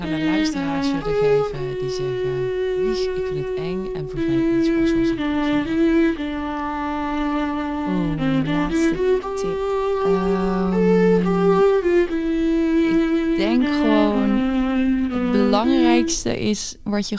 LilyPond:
\new Staff \with { instrumentName = "viola" } { \time 4/4 \tempo 4 = 119 dis'4 cis'4 gis'4 fis'4~ | fis'1~ | fis'16 e'2 d'4 e'8.~ | e'16 d'2.~ d'8.~ |
d'16 c'8 d'8 e'8 fis'8 g'4.~ g'16~ | g'4~ g'16 a'4 g'4~ g'16 f'8 | e'2. d'4 | c'2 b4 e'4 | }